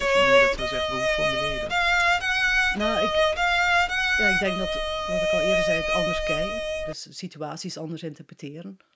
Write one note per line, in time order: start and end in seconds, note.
0.00 0.54 C#5
0.58 1.69 D#5
1.69 2.20 F5
2.20 2.76 F#5
2.80 3.35 D#5
3.36 3.89 F5
3.89 4.44 F#5
4.44 6.93 D#5